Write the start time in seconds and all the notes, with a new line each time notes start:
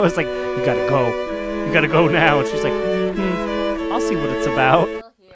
0.00 B3 F#4 B4 D5
1.26 G#3 E4
1.87 A3 A4 C#5
2.49 G#3 F#4 D5
2.84 F#3
3.12 G#3 E4 B4 E5
3.46 D5
3.76 A3 A4 C#5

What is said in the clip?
was like, "You gotta go, you gotta go now." And she's like, "Hmm, I'll see what it's about."